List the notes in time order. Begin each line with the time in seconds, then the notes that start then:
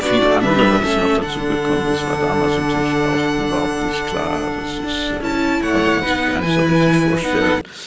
0.00 B3 D4 F#4 D5
0.23 A3
0.41 G3 B4 E5
0.81 A3 C#4 A4
1.20 D3 D4 F#5
4.83 D4
5.20 C#4 E4 A5
5.61 A3 C#5 F#5
6.01 B3 D#4 B4
6.41 E3 E4 G#5
7.21 B3 D#4 F#5
7.39 A4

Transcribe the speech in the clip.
viel anderes noch dazugekommen ist, war damals natürlich auch überhaupt nicht klar. Das ist, äh, konnte man sich gar nicht so richtig vorstellen.